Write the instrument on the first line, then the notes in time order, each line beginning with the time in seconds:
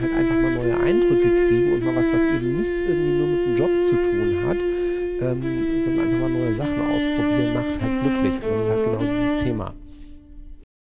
viola
0.00 E4
0.61 F4
1.81 E4
2.41 F4
5.41 E4
6.61 D4
7.79 C4
8.42 A3
8.99 D4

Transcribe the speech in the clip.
halt einfach mal neue Eindrücke kriegen und mal was, was eben nichts irgendwie nur mit dem Job zu tun hat, ähm, sondern einfach mal neue Sachen ausprobieren, macht halt glücklich. Und das ist halt genau dieses Thema.